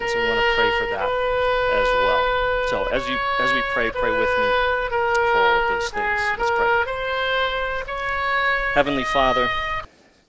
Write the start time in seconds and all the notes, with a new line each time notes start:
0.00 A#4
0.99 B4
2.94 C#5
3.94 B4
4.90 A#4
5.92 G#4
6.38 A#4
6.85 C5
7.87 C#5
8.84 D#5